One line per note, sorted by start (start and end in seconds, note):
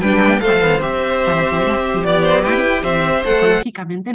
0.00 0.41 G3
0.00 0.40 D4
0.00 0.41 B4
0.00 0.40 G5
0.40 0.61 A3
0.40 0.80 A4
0.40 2.04 C5
0.40 0.80 F5
0.61 0.80 B3
0.80 2.01 C4
0.80 3.24 G4
0.80 2.03 E5
2.04 2.45 B3
2.04 2.44 D5
2.04 2.23 D5
2.23 2.41 C5
2.41 2.83 E4
2.41 2.81 B4
2.41 2.83 G5
2.82 3.23 C4
2.82 3.63 C5
2.82 3.24 E5
3.24 3.63 A3
3.24 3.63 A4
3.24 3.63 F#5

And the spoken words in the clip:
un lado, para, para poder asimilar eh, psicológicamente